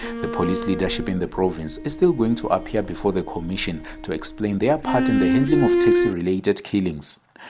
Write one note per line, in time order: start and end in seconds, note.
0.02 1.30 A#3
1.30 4.84 D#4
4.84 5.48 C4
5.48 6.12 F4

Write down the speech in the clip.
The police leadership in the province is still going to appear before the commission to explain their part in the handling of taxi related killings.